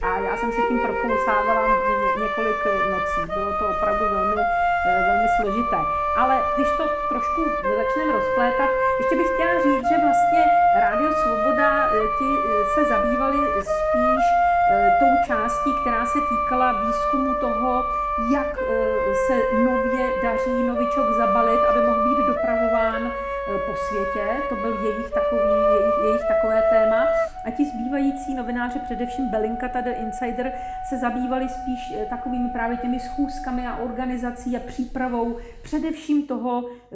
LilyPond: \new Staff \with { instrumentName = "flute" } { \time 4/4 \tempo 4 = 55 ais'4 c''4 d''4 dis''4 | f''4 d''2 c''4~ | c''4 f''4 dis''4 d''4~ | d''8 dis''8 f''4 d''2~ |
d''4 c''2 d''4~ | d''8 e''8 cis''2 d''4 | e''4 fis''2.~ | fis''1 | }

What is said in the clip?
A já jsem se tím prokousávala několik nocí. Bylo to opravdu velmi, velmi složité. Ale když to trošku začneme rozplétat, ještě bych chtěla říct, že vlastně Rádio Svoboda ti se zabývali spíš Eh, tou částí, která se týkala výzkumu toho, jak eh, se nově daří novičok zabalit, aby mohl být dopravován eh, po světě. To byl jejich, takový, jejich, jejich takové téma. A ti zbývající novináři, především Belinka, tady Insider, se zabývali spíš takovými právě těmi schůzkami a organizací a přípravou především toho